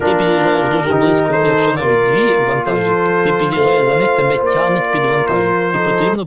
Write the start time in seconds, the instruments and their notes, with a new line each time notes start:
0.00 tuba A#3, trombone D4, horn F4, trumpet A#4
0.84 tuba D#3, trombone D#4, horn G4
1.32 horn A4, trumpet C5
1.76 tuba A#3, trombone F4, horn A#4, trumpet D5
2.64 tuba F3, horn A4, trumpet C5
3.51 tuba A3, horn C5, trumpet F5
4.40 tuba A#3, trumpet D5
4.86 horn A#4
5.26 tuba F3, trumpet C5
5.72 trombone D#4, horn A4